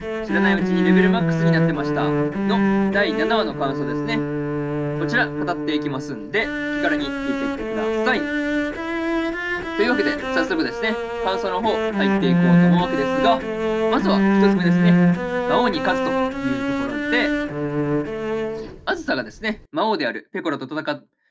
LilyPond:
\new Staff \with { instrumentName = "cello" } { \time 4/4 \tempo 4 = 103 a8 g8 fis4 e4 d4 | g4 a4 d2~ | d2. d'4 | cis'4 a4 d'4 e'4 |
f'8 e'8 d'8 c'8 ais2 | a8 g8 f4 c'4 a4 | g4 f4 b4 c'4 | cis'4 d'4 d4 a4 | }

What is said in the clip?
知らないうちにレベルマックスになってましたの第7話の感想ですね。こちら、語っていきますんで、気軽に聞いていってください。というわけで、早速ですね、感想の方入っていこうと思うわけですが、まずは一つ目ですね、魔王に勝つというところで、あずさがですね、魔王であるペコラと戦って